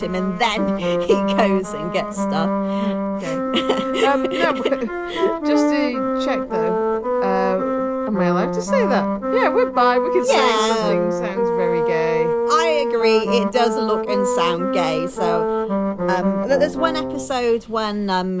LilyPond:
\new Staff \with { instrumentName = "bassoon" } { \time 4/4 \tempo 4 = 111 gis4 g8 f8 g4 gis4 | g2 c'2~ | c'4 f'8 e'8 d'4 c'4 | a4 b4 c'4 f4 |
g4 c'4 b4 a4 | f4 ais2. | a8 g8 a4 b4 c'4 | a4 g8 f8 g8 f,8 c4 | }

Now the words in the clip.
him, and then he goes and gets stuff. Okay. um, no, just to check though, uh, am I allowed to say that? Yeah, we're bi. We can say something sounds very gay. I agree. It does look and sound gay. So um, there's one episode when um,